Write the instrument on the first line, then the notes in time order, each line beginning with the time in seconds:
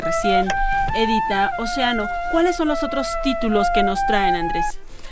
flute
0.01 E5
0.22 F5
0.45 G5
0.88 A5
1.31 G5
1.51 F5
2.64 E5
3.49 F5
3.94 G5
4.39 G#5